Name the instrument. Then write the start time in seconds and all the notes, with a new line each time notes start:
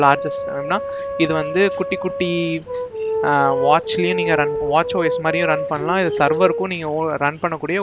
horn
0.00 C#5
2.66 B4
2.90 A4
3.35 B4
3.82 A4
4.80 B4
5.24 C#5
5.76 F#4
6.00 G#4
6.23 A#4